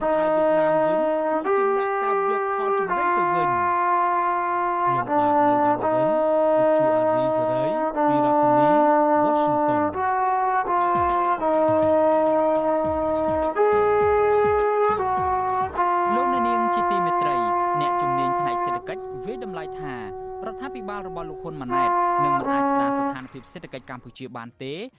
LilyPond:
\new Staff \with { instrumentName = "trombone" } { \time 4/4 \tempo 4 = 83 dis'2 g'2 | f'2. d'4 | dis'2. d'4~ | d'4.~ d'16 fis'4 f'4 dis'16~ |
dis'2~ dis'8. gis'4~ gis'16~ | gis'8. fis'4 f'2~ f'16~ | f'2 fis'2~ | fis'2 f'4 cis'4 | }